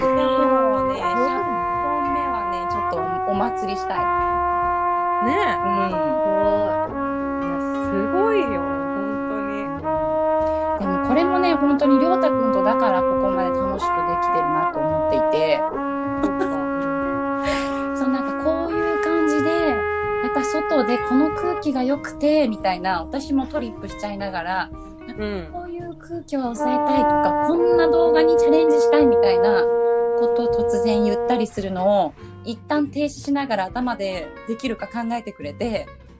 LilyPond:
\new Staff \with { instrumentName = "trombone" } { \time 4/4 \tempo 4 = 61 c'4 f'2 fis'4 | f'2 dis'4 cis'4~ | cis'2 dis'4 cis'4 | c'2 f'4 dis'4 |
cis'2. gis'4~ | gis'2 dis'2~ | dis'2. d'4 | ais1 | }